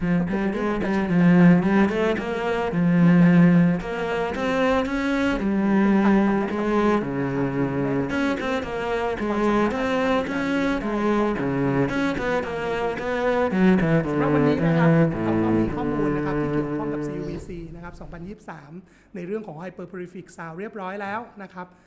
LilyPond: \new Staff \with { instrumentName = "cello" } { \time 4/4 \tempo 4 = 111 f8 g8 gis8 g8 f4 g8 a8 | ais4 f2 ais4 | c'4 cis'4 g2 | gis4 cis2 cis'8 c'8 |
ais4 gis4 c'4 cis'4 | gis4 cis4 cis'8 b8 ais4 | b4 fis8 e8 d4 e4 | a,4 d2. | }